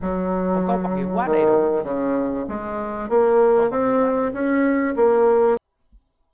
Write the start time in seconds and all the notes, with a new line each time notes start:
0.01 F#3
1.25 D#3
1.83 C#3
2.48 G#3
3.09 A#3
3.70 C4
4.33 C#4
4.96 A#3